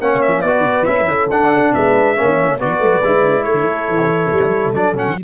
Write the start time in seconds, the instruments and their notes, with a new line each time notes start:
0.00 tuba A#3, trombone C#4, horn C#5, trumpet F#5
0.21 trumpet E5
0.41 tuba B3, trombone F#4, horn B4, trumpet D5
0.85 tuba C#4, trombone E4, trumpet E5
1.08 horn A4
1.30 tuba D4, trombone D4, trumpet F#5
1.73 tuba G#3, horn B4, trumpet E5
2.16 tuba A#3, trombone C#4, horn C#5
2.59 tuba B3, trombone F#4, horn B4, trumpet D5
2.79 tuba A3
3.03 tuba G#3, trombone E4
3.44 tuba A3, horn A4, trumpet C#5
3.88 tuba E3
4.32 tuba G3
4.74 tuba F#3, trombone D4, trumpet D5
4.95 trombone C#4, trumpet F#5